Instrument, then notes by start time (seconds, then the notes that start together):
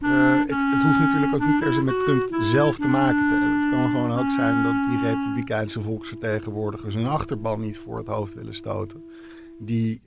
clarinet
0.01 D4
0.47 C#4
1.38 D4
1.60 E4
1.85 F#4
2.29 E4
2.78 D4
4.13 C#4
5.49 E4